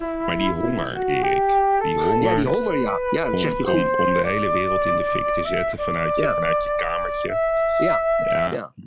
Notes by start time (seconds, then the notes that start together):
0.00 E4
0.93 F#4
1.22 G4
1.80 A4
2.45 B4
3.66 C5
4.23 D5
5.44 E5
5.77 D5
7.28 E5